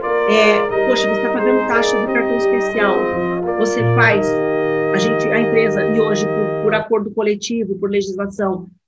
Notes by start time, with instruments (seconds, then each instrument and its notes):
0.00 tuba A#3, trombone F4, horn A#4, trumpet D5
0.36 tuba G#3
0.68 tuba G3, trombone D#4, trumpet D#5
1.36 tuba G#3, horn G#4, trumpet C5
1.71 tuba A#3, trumpet D5
2.05 tuba C4, horn G4, trumpet D#5
2.39 tuba G3
2.74 tuba G#3, trombone C4, horn F4
3.12 tuba F3
3.43 trombone A#3, tuba A#3, trumpet D5
3.78 tuba A#2
4.11 tuba D#3, horn G4, trumpet D#5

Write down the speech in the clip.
É, poxa, você está pagando taxa do cartão especial. Você faz, a gente, a empresa, e hoje, por, por acordo coletivo, por legislação,